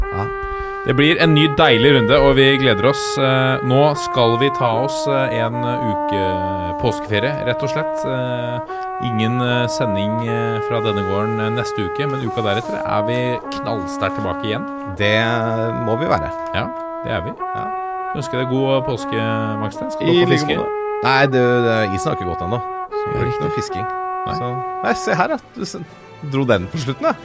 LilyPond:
\new Staff \with { instrumentName = "trombone" } { \time 4/4 \tempo 4 = 76 g'4. gis'8 ais'4 gis'4~ | gis'4 f'4 dis'4 d'4~ | d'4 dis'2 fis'4 | dis'4 gis'2~ gis'8 fis'8 |
dis'4 cis'2 e'4~ | e'2 fis'4 e'8 dis'8 | cis'4 dis'8 fis'8 gis'4 fis'4~ | fis'4 gis'4 fis'2 | }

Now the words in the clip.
Ja. Det blir en ny deilig runde, og vi gleder oss. Eh, Nå skal vi ta oss eh, en uke påskeferie, rett og slett. Eh, Ingen eh, sending eh, fra denne gården eh, neste uke, men uka deretter er vi knallsterkt tilbake igjen. Det må vi være. Ja, det er vi. Ja. Så ønsker jeg deg god påske, Magstein. Skal du I opp og fiske? måte. Nei, det, det, isen har ikke gått ennå. Så det Ja, blir ikke noe fisking. Nei. Så Nei, se her, ja. Du dro den på slutten, da.